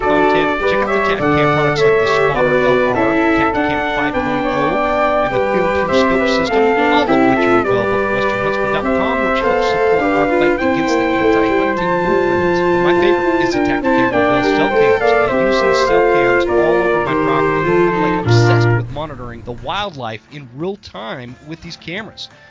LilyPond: <<
  \new Staff \with { instrumentName = "trumpet" } { \time 4/4 \tempo 4 = 102 d''4. e''8 fis''4 e''4 | d''4 e''4 fis''4 g''4~ | g''2 e''4 f''4 | e''4 d''2 e''4 |
f''2 g''2 | a''2. g''8 a''8 | g''4. f''8 e''4 f''4 | d''4 c''2 ais'4 | }
  \new Staff \with { instrumentName = "flute" } { \time 4/4 a'4 b'8 cis''8 d''4 cis''4 | b'4 a'2 b'8 cis''8 | d''4 b'4 c''8 b'8 a'4 | g'8 a'8 b'2 c''4~ |
c''4 b'4 c''2~ | c''2. ais'8 c''8 | d''8 ais'8 c''8 d''8 c''2 | ais'2 a'4 f'4 | }
  \new Staff \with { instrumentName = "viola" } { \time 4/4 fis'4 g'4 a'4. g'8 | fis'4 e'4 d'2~ | d'4 g'2 c'8 d'8 | e'8 f'8 g'2. |
a'4 g'8 f'8 e'2 | f'2.~ f'8 e'8 | d'4 a'4 g'4 f'4~ | f'4 g'4 f'8 dis'8 d'4 | }
  \new Staff \with { instrumentName = "tuba" } { \time 4/4 d'4 g4 d4 a4 | b4 cis'4 d'4 b4~ | b4 g4 c'4 a8 b8 | c'4 g2 c'4 |
b8 a8 d'4 c'8 ais8 a8 g8 | f8 g8 f4 f'8 e'8 d'8 c'8 | ais8 g8 a8 ais8 c'8 ais8 a4 | ais4 dis4 f4 ais,4 | }
>>